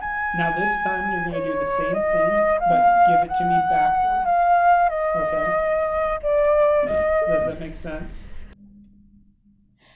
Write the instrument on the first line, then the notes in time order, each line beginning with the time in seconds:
flute
0.00 G#5
1.31 C#5
1.93 D#5
2.59 F5
3.27 F#5
4.25 F5
4.89 D#5
6.22 D5
6.87 D#5